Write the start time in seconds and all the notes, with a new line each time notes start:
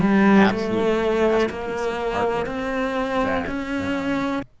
0.00 G3
0.51 A3
1.49 A#3
2.46 C4
3.46 C#4